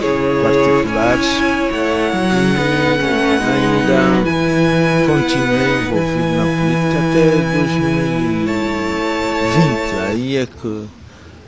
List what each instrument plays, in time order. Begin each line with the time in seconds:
0.00 cello C#3, viola E4, violin G#4 C#5
0.85 cello C#4, violin C#5 G#5
1.71 cello A3, violin F#5
2.12 cello F#3
2.55 cello B3, viola D#4, violin B4
2.99 cello A3, viola C#4
3.40 cello G#3, viola D#4
3.83 cello F#3
4.23 cello E3, viola E4, violin G#5
5.07 cello B3, violin F#5
5.50 viola D#4
5.92 cello E3, viola E4, violin G#5
8.45 cello A3, violin C#5 A5